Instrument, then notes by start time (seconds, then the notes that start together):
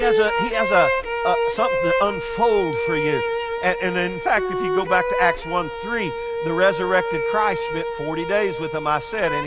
violin
0.00 A4
0.24 A#4
0.52 C5
1.03 A#4
1.56 C5
2.03 A#4
4.36 F#4
4.86 B4
5.40 A#4
9.21 B4